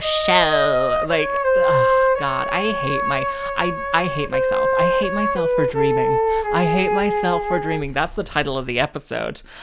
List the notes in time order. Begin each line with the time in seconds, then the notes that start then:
0.00 D#5
1.08 C#5
1.44 C5
2.15 C#5
4.31 C5
5.02 C#5
5.35 B4
5.74 A4
6.43 G#4